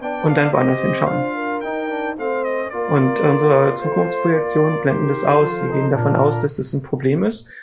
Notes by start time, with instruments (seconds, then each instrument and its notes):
0.00 tuba B3, trombone D4, horn D5, trumpet G5
0.29 trumpet F5
0.53 tuba C4, trombone G4, horn C5, trumpet D#5
1.06 tuba D4, trombone F4, trumpet F5
1.34 horn A#4
1.60 tuba D#4, trombone D#4, trumpet G5
1.89 trombone D4
2.17 tuba A3, trombone C4, horn C5, trumpet F5
2.43 trumpet D#5
2.70 tuba A#3, trombone F4, horn A#4, trumpet D5
3.78 tuba A3, horn C5, trumpet C5
4.33 tuba A#3, horn A#4, trumpet D5
4.88 tuba D#3, trombone G4, trumpet C5
5.38 tuba F3, trombone F4, horn A4
5.71 trombone D#4
5.92 tuba A#2, trombone D4, horn F4, trumpet A#4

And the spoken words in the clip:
und dann woanders hinschauen. Und unsere Zukunftsprojektionen blenden das aus. Sie gehen davon aus, dass das ein Problem ist.